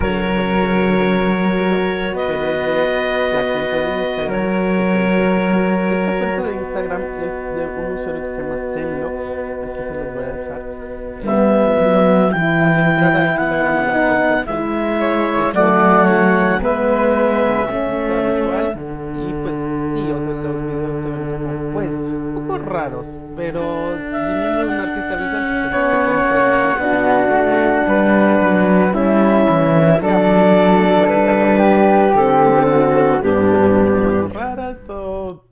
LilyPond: <<
  \new Staff \with { instrumentName = "clarinet" } { \time 4/4 \tempo 4 = 56 cis''2 dis''2 | cis''2 dis''2~ | dis''2~ dis''8 e''4 g''8~ | g''8 fis''4 e''4 fis''4 e''8~ |
e''4. fis''2~ fis''8~ | fis''2~ fis''8 e''8 fis''4~ | fis''2. e''4 | d''4 b'4 a'4 g'4 | }
  \new Staff \with { instrumentName = "flute" } { \time 4/4 ais'2 b'2 | ais'2 b'2~ | b'1~ | b'2 cis''8 d''8 cis''8 b'8~ |
b'8 a'2.~ a'8~ | a'1 | cis''4 fis'4 b'4 e'4 | a'4. g'4 fis'8 d'4 | }
  \new Staff \with { instrumentName = "horn" } { \time 4/4 fis'1~ | fis'1~ | fis'2~ fis'8 b4 e'8~ | e'4 dis'8 e'4 a4 b8~ |
b8 cis'4 d'2~ d'8~ | d'1 | cis'4 d'2 cis'4 | d'2 c'4 b4 | }
  \new Staff \with { instrumentName = "cello" } { \time 4/4 fis2 b2 | fis2 b2~ | b2~ b8 g8 fis8 e8~ | e8 b4 gis4 fis4 gis8~ |
gis8 a4 d2~ d8~ | d2 d'4. cis'8 | b8 ais8 b8 a8 g8 fis8 g8 e8 | fis4 g4 d4 g,4 | }
>>